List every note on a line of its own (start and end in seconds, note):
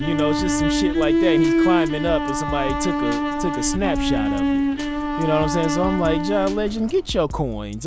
0.00 0.94 D4
0.94 1.89 E4
1.89 3.79 D4
3.80 4.75 C#4
4.77 6.67 D4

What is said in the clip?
You know, it's just some shit like that. And he's climbing up and somebody took a took a snapshot of it. You know what I'm saying? So I'm like, John Legend, get your coins.